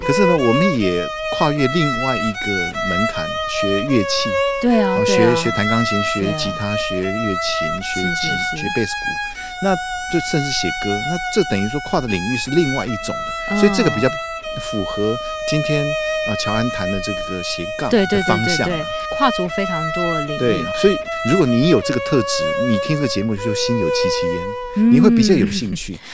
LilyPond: \new Staff \with { instrumentName = "violin" } { \time 4/4 \tempo 4 = 77 b'8 cis''8 dis''4 e''4 fis''8 e''8 | dis''4 cis''4 b'4 e''4 | dis''4 e''4 fis''4 gis''4 | fis''2.~ fis''8 gis''8 |
fis''8 e''2 dis''4.~ | dis''2. fis''4 | dis''4 e''4 dis''4 e''8 dis''8 | cis''2 b'2 | }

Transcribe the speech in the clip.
可是呢，我们也跨越另外一个门槛，学乐器。对啊。学学弹钢琴，学吉他，学乐琴，学吉，学贝斯鼓。那就甚至写歌，那这等于说跨的领域是另外一种的，所以这个比较。符合今天啊，乔安谈的这个斜杠的方向，啊，跨足非常多的领域。对，所以如果你有这个特质，你听这个节目就心有戚戚焉，你会比较有兴趣。